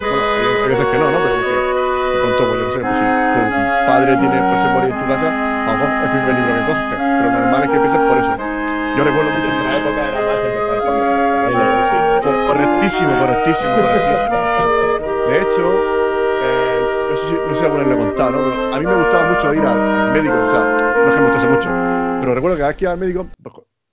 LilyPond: <<
  \new Staff \with { instrumentName = "flute" } { \time 4/4 \tempo 4 = 86 dis''4 fis''4 dis''2 | fis''4 f''4 fis''4 dis''4~ | dis''2 f''4 g''4 | gis''2~ gis''8 dis''4 f''8~ |
f''8 g''4 gis''4 fis''4 f''8~ | f''4 dis''2.~ | dis''2. d''4 | dis''4 c''4 ais'4 gis'4 | }
  \new Staff \with { instrumentName = "oboe" } { \time 4/4 b'4 cis''4. b'4. | gis'2 ais'4 gis'4~ | gis'2. ais'4 | c''2.~ c''8 cis''8~ |
cis''4. dis''8 f''4 dis''4~ | dis''8 d''4 ais'2~ ais'8~ | ais'2 c''4 f'4 | ais'4 f'2. | }
  \new Staff \with { instrumentName = "clarinet" } { \time 4/4 gis'4 fis'2. | dis'4 cis'2 c'4~ | c'2 cis'2 | dis'2~ dis'8 gis'4.~ |
gis'8 ais'4 gis'8 f'8 fis'8 ais'8 b'8~ | b'8 ais'8 gis'8 g'2~ g'8~ | g'2~ g'8 a'8 ais'4 | dis'2 cis'4 c'4 | }
  \new Staff \with { instrumentName = "bassoon" } { \time 4/4 gis4 ais4 b2 | c'4 cis'4 fis4 gis4~ | gis2 cis'8 c'8 ais4 | gis2.~ gis8 cis'8~ |
cis'8 c'8 ais8 c'8 d'8 dis'4 gis8~ | gis8 ais4 dis2~ dis8~ | dis4 dis'8 d'8 c'4 ais8 gis8 | g4 a4 ais4 f4 | }
>>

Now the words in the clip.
Bueno, hay, veces que no, ¿no? Pero porque de pronto, pues yo no sé, pues si tu padre tiene Persepolis en tu casa, a lo mejor es el primer libro que coges. Pero normal es que empieces por eso. Yo recuerdo mucho. En nuestra época era más empezar por los mortadelos y luego ya. Correctísimo, correctísimo, correctísimo, correctísimo. De hecho, eh, no, sé si, no sé si alguna vez le he contado, ¿no? Pero a mí me gustaba mucho ir al, médico, o sea, no es que me gustase mucho, pero recuerdo que aquí al médico, pues,